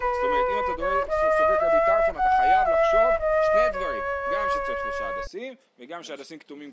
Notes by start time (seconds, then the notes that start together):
0.00 B4
0.79 C#5
1.08 D#5
1.58 E5
2.16 F#5
2.65 E5
3.19 D#5
3.72 C#5